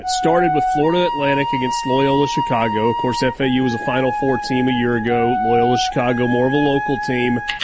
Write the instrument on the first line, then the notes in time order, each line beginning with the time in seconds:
flute
0.00 F#5
0.82 A#5
3.40 G#5
5.06 F#5
5.90 G#5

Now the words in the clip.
It started with Florida Atlantic against Loyola Chicago. Of course, FAU was a Final Four team a year ago. Loyola Chicago, more of a local team.